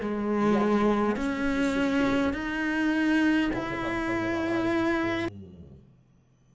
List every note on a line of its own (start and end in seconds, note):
0.00 1.16 G#3
1.16 2.33 C#4
2.33 3.50 D#4
3.53 5.28 E4